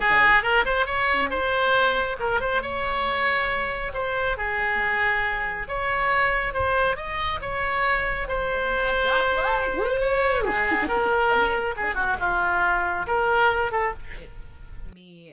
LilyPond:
\new Staff \with { instrumentName = "oboe" } { \time 4/4 \tempo 4 = 138 gis'4 ais'8 c''8 cis''4 c''4~ | c''4 ais'8 c''8 cis''2~ | cis''4 c''4 gis'2~ | gis'4 cis''2 c''4 |
dis''4 cis''2 c''4~ | c''2. cis''4 | gis'4 ais'2 gis'8 fis'8 | f'2 ais'4. a'8 | }